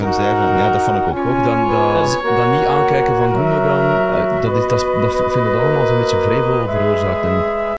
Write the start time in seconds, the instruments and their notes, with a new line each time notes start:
0.00 bassoon D#4, clarinet F#4, oboe A#4, flute F#5
1.11 bassoon C#4, clarinet F4, oboe C#5, flute G#5
1.66 bassoon B3
2.22 bassoon A#3, clarinet F#4, flute F#5
3.29 bassoon F#3, oboe A#4
3.35 flute E5
4.44 bassoon B3, oboe B4, flute D#5
5.57 bassoon A#3
6.64 bassoon G#3, flute E5
6.70 clarinet G#4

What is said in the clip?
hem zei van... Ja, dat vond ik ook. Ook dan, dat, dan niet aankijken van Gundogan, eh, dat is, dat, is- dat ik vind dat allemaal zo'n beetje vrevel veroorzaakt. En